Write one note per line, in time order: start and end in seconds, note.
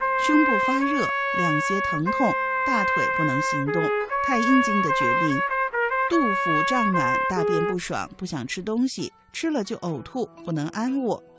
0.00 0.79 C5
0.79 2.01 C#5
2.06 3.66 C5
3.66 4.07 G#4
4.09 4.88 C#5
4.88 5.28 C5
5.28 5.49 C#5
5.49 5.70 C5
5.72 5.90 A#4
5.90 6.10 C5
6.11 6.93 C#5
6.93 7.33 C5
7.36 7.77 G#4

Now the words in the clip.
胸部发热，两胁疼痛，大腿不能行动。太阴经的绝病。肚腹胀满，大便不爽，不想吃东西，吃了就呕吐，不能安卧。